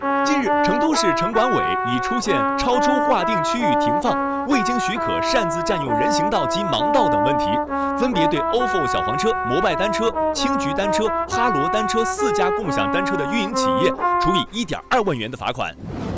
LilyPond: \new Staff \with { instrumentName = "trombone" } { \time 4/4 \tempo 4 = 133 cis'4 d'4 e'4 fis'4~ | fis'4 cis'4 d'4 e'4 | d'4 cis'4 fis'4 e'4~ | e'4 d'4 e'4 d'4~ |
d'4 cis'4 d'8 e'8 fis'4~ | fis'4. e'4 dis'8 cis'4 | dis'8 e'8 fis'2 gis'4 | cis'2 c'4 f'4 | }